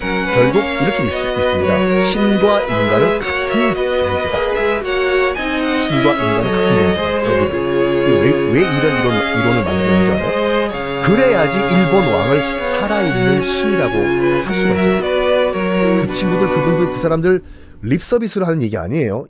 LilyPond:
<<
  \new Staff \with { instrumentName = "violin" } { \time 4/4 \tempo 4 = 112 fis''4 f''4 dis''4 cis''4 | dis''4 e''4 fis''8 e''8 dis''4~ | dis''8 e''8 fis''4 gis''8 fis''8 e''4 | dis''4. cis''2~ cis''8 |
fis''4 f''4 dis''2 | f''1 | fis''4 gis''2 fis''8 e''8 | d''4 cis''4 b'2 | }
  \new Staff \with { instrumentName = "violin" } { \time 4/4 ais'8 b'8 cis''4. b'4 ais'8 | b'2 cis''4 b'4~ | b'4 cis''4 dis''4. cis''8~ | cis''4 c''4 gis'2 |
dis''4. cis''4. c''4 | cis''1~ | cis''2~ cis''8 b'8 ais'4 | b'4 ais'4 fis'2 | }
  \new Staff \with { instrumentName = "viola" } { \time 4/4 cis'4. fis'2~ fis'8~ | fis'4 gis'4 fis'2 | gis'4 fis'4 dis'4 e'8 gis'8 | a'4 gis'8 fis'8 f'2 |
gis'2 ais'4 gis'4~ | gis'1 | cis'8 fis'4. f'4 fis'4~ | fis'4. e'8 d'2 | }
  \new Staff \with { instrumentName = "cello" } { \time 4/4 fis8 gis8 ais4 b4 fis4 | b8 ais8 gis4 ais4 b4 | ais8 gis8 ais4 c'4 cis'4 | fis4 gis4 cis2 |
c'4 cis'4 fis4 gis4 | cis2. cis'8 b8 | ais8 fis8 cis'4 cis4 fis4 | b4 fis4 b,2 | }
>>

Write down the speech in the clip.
결국 이렇게 믿, 습니다 신과 인간은 같은 존재다. 신과 인간은 같은 존재다라고 믿어요. 이거 왜, 왜 이런 이론, 이론을 만들었는 줄 알아요? 그래야지 일본 왕을 살아있는 신이라고 할 수가 있잖아요. 그 친구들, 그분들, 그 사람들 립 서비스를 하는 얘기 아니에요.